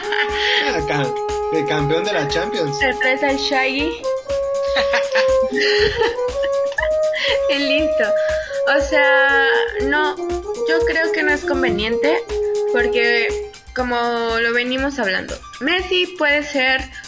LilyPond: \new Staff \with { instrumentName = "horn" } { \time 4/4 \tempo 4 = 142 gis'1~ | gis'1~ | gis'4 ais'8 c''8 cis''2 | c''4 gis'4 ais'8 b'8 cis''4 |
dis''4 cis''4 dis''2 | cis''4 c''4 ais'4 gis'8 fis'8 | f'8. gis'16 ais'4 gis'8 fis'8 f'4 | ais'4 gis'2. | }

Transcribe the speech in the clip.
Ah, El campeón de la Champions. Te traes al Shaggy. y listo. O sea, no, yo creo que no es conveniente porque como lo venimos hablando, Messi puede ser